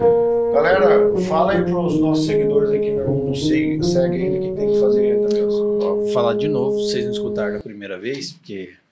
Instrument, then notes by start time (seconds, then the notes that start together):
tuba
0.00 A#3
0.75 G#3
1.14 F#3
1.52 F3
1.90 D#3
2.26 G#3
3.06 C#3
3.41 D#3
3.81 F3
4.18 F#3
4.56 G#3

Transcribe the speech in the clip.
Galera, fala aí pros nossos seguidores aí que não nos segue, segue ainda, o que tem que fazer? Ó, vou falar de novo, vocês não escutaram da primeira vez, porque